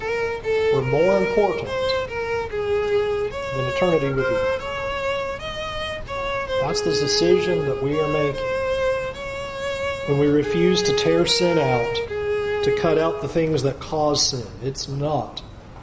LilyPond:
\new Staff \with { instrumentName = "violin" } { \time 4/4 \tempo 4 = 144 ais'4 a'4 ais'2 | c''4 ais'4 gis'2 | cis''2 c''4 cis''4~ | cis''4 dis''4. cis''4 c''8 |
gis'2. cis''4 | c''2 cis''2~ | cis''4 gis'2 ais'4~ | ais'4 gis'2. | }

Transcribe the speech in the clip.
were more important than eternity with you. That's the decision that we are making. When we refuse to tear sin out, to cut out the things that cause sin, it's not